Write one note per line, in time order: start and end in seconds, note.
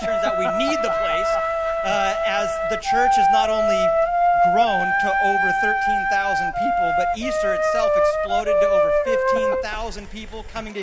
0.00 2.81 E5
2.82 3.43 G5
3.43 4.05 E5
4.05 4.66 F5
4.66 6.53 G5
6.53 7.15 F5
7.20 7.81 D#5
7.81 8.11 D5
8.11 8.27 D#5
8.27 8.43 F5
8.44 9.04 D5
9.04 9.67 C5